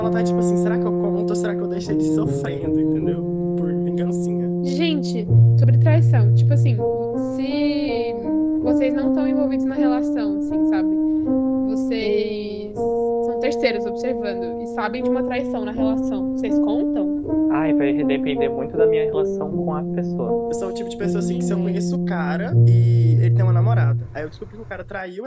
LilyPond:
\new Staff \with { instrumentName = "tuba" } { \time 4/4 \tempo 4 = 80 f2~ f8 dis8 cis8 dis8 | f2. ais,4~ | ais,4 ais8 c'8 d'8 ais8 dis'8 d'8 | c'4 d'4 dis'4 c'4 |
gis4 ais2. | b4 c'4 d'4 dis'8 d'8 | c'8 ais8 a8 g8 f4 ais4 | f2 ais,2 | }